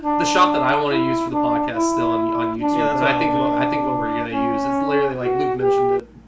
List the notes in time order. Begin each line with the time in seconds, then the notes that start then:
0.00 D4
0.86 E4
1.30 D4
1.71 E4
2.56 D4
4.27 C#4
5.17 F#4
5.57 G4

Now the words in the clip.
The shot that I want to use for the podcast still on, on YouTube, Yeah, that's and what I think I'll what. I think what we're gonna use is literally like Luke mentioned it